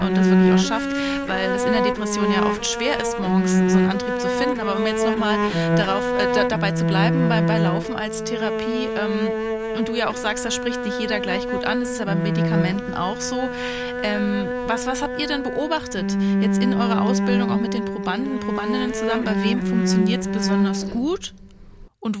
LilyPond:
\new Staff \with { instrumentName = "cello" } { \time 4/4 \tempo 4 = 92 fis4 cis'4 b4 gis4 | ais4 fis4 b4 a4 | gis8 e8 b4 e2 | a2.~ a8 b8~ |
b2~ b8 e4 b8~ | b1~ | b8 g2.~ g8 | gis4 a8 g8 fis4 g4 | }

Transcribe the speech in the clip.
und das wirklich auch schafft, weil das in der Depression ja oft schwer ist, morgens so einen Antrieb zu finden. Aber um jetzt nochmal darauf, äh, dabei zu bleiben, bei, bei Laufen als Therapie, ähm, und du ja auch sagst, das spricht nicht jeder gleich gut an. Das ist ja bei Medikamenten auch so. Ähm, was, was habt ihr denn beobachtet jetzt in eurer Ausbildung auch mit den Probanden, Probandinnen zusammen? Bei wem funktioniert es besonders gut? Und